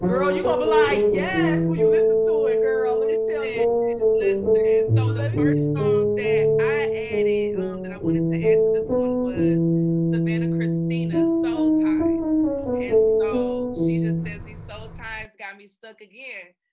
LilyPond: \new Staff \with { instrumentName = "tuba" } { \time 4/4 \tempo 4 = 135 fis4 b8 a8 gis8 fis8 e4 | a1 | ais4 a8 g8 a4 a,4 | d4 gis4 a2 |
gis4 fis4 e4 a4 | b4 e2.~ | e4 e'4 dis'4 e'8 dis'8 | cis'8 b8 a4 b4 e4 | }